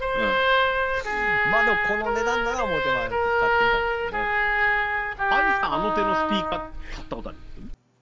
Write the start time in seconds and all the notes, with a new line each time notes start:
0.00 C5
1.04 G#4
2.04 A#4
2.57 C5
3.10 A#4
4.11 G#4
5.17 G4
5.68 D#4